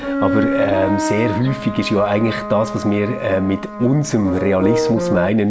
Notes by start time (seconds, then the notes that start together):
0.00 C#4
0.70 D#4
1.45 G#3
4.23 C#3
4.58 D#3
4.94 F3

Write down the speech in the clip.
aber ähm, sehr häufig ist ja eigentlich das, was wir äh, mit unserem Realismus meinen,